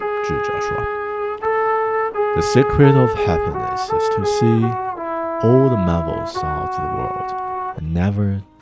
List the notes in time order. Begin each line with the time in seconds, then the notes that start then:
0.00 G#4
1.41 A4
2.14 G#4
2.82 A4
3.16 G#4
3.53 F#4
3.88 A4
4.22 G#4
4.61 F#4
4.96 E4
6.34 F#4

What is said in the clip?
智者说。The secret of happiness is to see all the marvels of the world and never